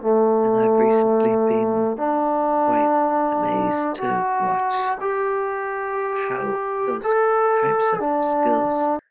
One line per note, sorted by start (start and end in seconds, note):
0.00 1.97 A3
1.97 3.97 D4
3.97 4.97 F#4
5.00 7.00 G4
7.03 7.99 A4
7.99 8.99 D4